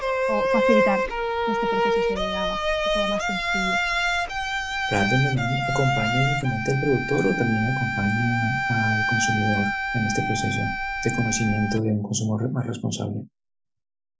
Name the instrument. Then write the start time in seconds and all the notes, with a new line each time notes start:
violin
0.00 C5
1.10 A#4
2.15 D#5
3.19 F5
4.29 G5
5.37 F5
6.43 G5